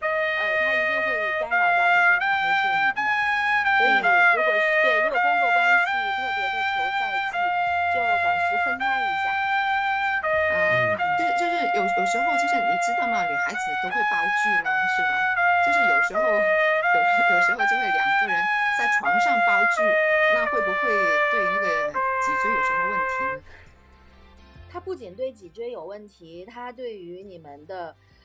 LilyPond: \new Staff \with { instrumentName = "trumpet" } { \time 4/4 \tempo 4 = 82 dis''2 f''4 g''4 | gis''4 g''8 f''8 dis''4 f''4 | g''2 f''2 | g''2 dis''4 f''4~ |
f''2~ f''8 fis''8 gis''4 | fis''4 f''4 dis''4 f''4 | g''4 gis''4 f''4 dis''4 | d''2 c''2 | }